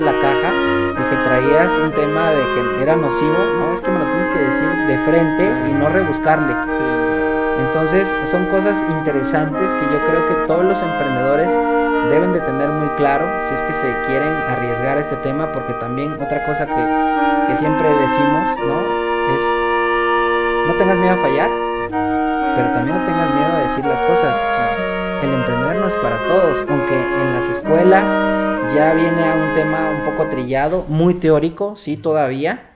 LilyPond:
<<
  \new Staff \with { instrumentName = "flute" } { \time 4/4 \tempo 4 = 63 dis''2. cis''4 | c''4 ais'2.~ | ais'2 dis''4 f''4~ | f''8 dis''2.~ dis''8~ |
dis''4 f''8 g''4 a''4 ais''8~ | ais''2. fis''4 | gis''4 fis''8 f''8 dis''2 | cis''4 dis''4 c''2 | }
  \new Staff \with { instrumentName = "oboe" } { \time 4/4 ais'4 gis'8 ais'8 c''4 ais'4 | gis'2 g'8 f'8 g'4~ | g'2 gis'4 c''4 | ais'4 g'2.~ |
g'4 gis'8 ais'4 c''4 d''8~ | d''2. ais'4 | dis''4 cis''4. c''16 ais'16 c''4 | gis'4 ais'4 gis'2 | }
  \new Staff \with { instrumentName = "clarinet" } { \time 4/4 fis'8 f'8 dis'4 gis'8 fis'8 f'4 | dis'1~ | dis'1 | d'4 ais2.~ |
ais4. dis'2 f'8~ | f'2. dis'4~ | dis'4 ais'2 gis'8 fis'8 | f'4 dis'2. | }
  \new Staff \with { instrumentName = "bassoon" } { \time 4/4 dis'8 cis'8 c'8 ais8 gis4 ais4 | c'8 cis'8 dis'2 dis4~ | dis4 dis'8 cis'8 c'8 ais8 gis4 | ais4 dis2.~ |
dis4. dis'8 d'8 c'4 ais8~ | ais2. dis'8 cis'8 | c'4 ais8 gis8 fis4 gis4 | cis4 g4 gis2 | }
>>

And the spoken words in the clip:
la caja el que traías un tema de que era nocivo, no, es que me lo tienes que decir de frente y no rebuscarle. Sí. Claro. Entonces son cosas interesantes que yo creo que todos los emprendedores deben de tener muy claro si es que se quieren arriesgar a este tema, porque también otra cosa que, que siempre decimos, ¿no? Es, no tengas miedo a fallar, pero también no tengas miedo a decir las cosas. Claro el emprender no es para todos, aunque en las escuelas ya viene a un tema un poco trillado, muy teórico, sí, todavía.